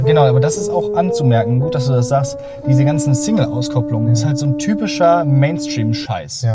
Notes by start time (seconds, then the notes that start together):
0.01 A3
0.54 G#3
1.05 A#3
1.60 B3
2.12 C#4
2.62 D4